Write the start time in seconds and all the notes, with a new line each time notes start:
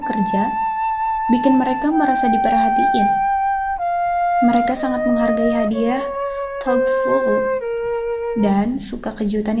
0.00 A5
1.90 G5
3.78 F5
4.75 D#5
5.71 C#5
6.65 C5
7.60 A#4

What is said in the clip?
kerja, bikin mereka merasa diperhatiin. Mereka sangat menghargai hadiah, thoughtful, dan suka kejutan